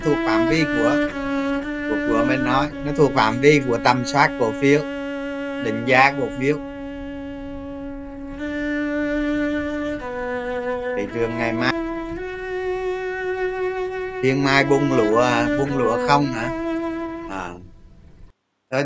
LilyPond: \new Staff \with { instrumentName = "cello" } { \time 4/4 \tempo 4 = 111 e'4 d'4 cis'4 d'4~ | d'4 cis'2.~ | cis'1~ | cis'2.~ cis'8 d'8~ |
d'2~ d'8 b4.~ | b8 e'2 fis'4.~ | fis'2. e'4 | d'4 b4 e'2 | }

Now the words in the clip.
thuộc phạm vi của của của mình nói nó thuộc phạm vi của tầm soát cổ phiếu, định giá cổ phiếu. Thị trường ngày mai thiên mai bung lụa bung lụa không hả? À thôi